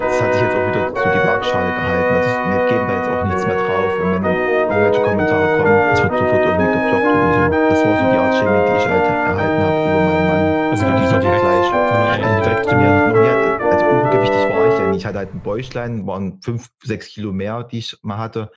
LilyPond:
<<
  \new Staff \with { instrumentName = "trumpet" } { \time 4/4 \tempo 4 = 128 b'2 fis''4 dis''4~ | dis''2. cis''4~ | cis''4 dis''4 f''8 fis''16 gis''16 fis''4 | f''4 dis''4 gis''2 |
g''2 f''2 | g''1 | a''4 g''4 a''8 g''8 f''4 | e''4 d''4 e''2 | }
  \new Staff \with { instrumentName = "horn" } { \time 4/4 fis'2 cis''4 b'4~ | b'2. ais'4~ | ais'4 fis'4 b'4 ais'4~ | ais'8 gis'8 fis'4 gis'8 ais'4.~ |
ais'4 c''2 ais'4~ | ais'2. c''4~ | c''4 d''4 a'2~ | a'8 g'8 f'4 b'4 a'8 g'8 | }
  \new Staff \with { instrumentName = "trombone" } { \time 4/4 dis'2 fis'2~ | fis'1~ | fis'8 e'8 dis'2. | d'4 dis'2 f'4 |
dis'2. d'4 | dis'2. e'4 | f'2 e'4 d'4 | cis'4 d'2 cis'4 | }
  \new Staff \with { instrumentName = "tuba" } { \time 4/4 b2 ais4 b4~ | b2. fis4~ | fis4 b8 ais8 gis4 dis4 | ais4 b4 c'4 d'4 |
dis'4 c'4 gis4 ais4 | dis2 dis'4 c'4 | f'4 b4 cis'4 d'4 | a4 ais8 a8 g4 a4 | }
>>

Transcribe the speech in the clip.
Das hat sich jetzt auch wieder so die Waagschale gehalten. Also wir geben da jetzt auch nichts mehr drauf. Und wenn irgendwelche Kommentare kommen, das wird sofort irgendwie geblockt oder so. Das war so die Art Shaming, die ich halt erhalten habe über meinen Mann. Also gar nicht mal direkt, Vergleich. sondern eher also direkt zu mir Mhm. noch nie, halt- also übergewichtig war ich ja nicht. Ich hatte halt ein Bäuchlein, waren fünf, sechs Kilo mehr, die ich mal hatte.